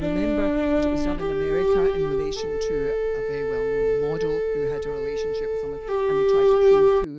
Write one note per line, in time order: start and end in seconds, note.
0.00 1.18 D4
1.19 2.35 G4
2.35 5.88 A4
5.88 7.04 G4